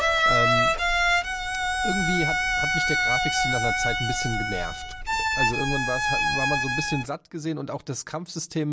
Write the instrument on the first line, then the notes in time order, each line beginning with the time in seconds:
violin
0.00 E5
0.78 F5
1.23 F#5
5.06 A5
5.52 G#5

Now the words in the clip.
Ähm, irgendwie hat, hat mich der Grafikstil nach einer Zeit ein bisschen genervt. Also irgendwann war es, war man so ein bisschen satt gesehen und auch das Kampfsystem